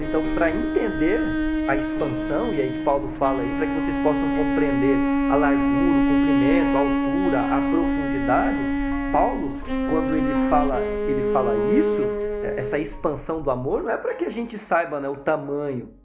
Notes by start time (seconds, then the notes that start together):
0.00 D#4
3.20 C#4
9.67 C4
10.72 G#3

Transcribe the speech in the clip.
Então, para entender a expansão, e aí que Paulo fala aí, para que vocês possam compreender a largura, o comprimento, a altura, a profundidade, Paulo, quando ele fala, ele fala isso, é, essa expansão do amor, não é para que a gente saiba né, o tamanho,